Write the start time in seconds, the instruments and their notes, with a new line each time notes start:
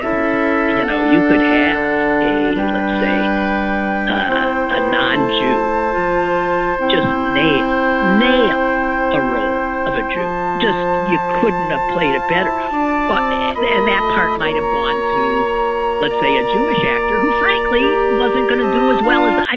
0.00 bassoon C#4, clarinet E4, oboe A4, flute E5
0.83 bassoon D4, clarinet D4, flute F#5
1.72 bassoon D3
2.54 bassoon G3, oboe B4, flute G5
4.25 bassoon C4, clarinet E4, oboe C5
4.68 bassoon B3
5.08 bassoon A3, flute A5
5.91 bassoon F3, clarinet F4
6.77 bassoon C4, clarinet E4, flute G5
10.14 bassoon F3, clarinet F4, flute A5
11.86 bassoon F4
12.29 bassoon E4
12.71 bassoon D4, oboe D5
13.12 bassoon C4
13.54 bassoon A#3, oboe D#5, flute B5
13.96 bassoon A3
14.38 bassoon A#3, oboe C#5, flute A#5
16.09 oboe D5
17.78 clarinet G4
18.59 bassoon C4, oboe D#5, flute A5
19.02 bassoon D4, clarinet F4, oboe F5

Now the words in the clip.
is, is you know, you could have a let's say uh, a non-Jew just nail, nail a role of a Jew. Just you couldn't have played it better. Uh, and that part might have gone to, let's say, a Jewish actor who, frankly, wasn't going to do as well as. I